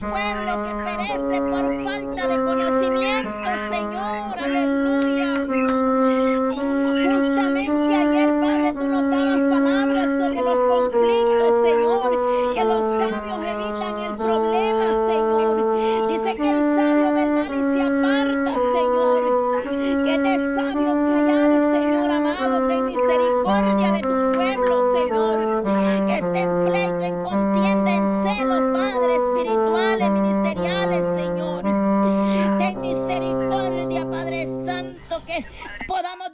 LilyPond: \new Staff \with { instrumentName = "bassoon" } { \time 4/4 \tempo 4 = 55 gis4 cis4 c'4 gis4 | cis'4 c'4 cis'4 d'4 | cis'4. b8 ais4 b8 a8 | gis4 a2 d'4 |
cis'4 b4 cis'4 d'4~ | d'8 c'8 b8 g8 c'8 b8 a8 g8 | f4 g4 c'8 b8 a8 g8 | f4 g4 c2 | }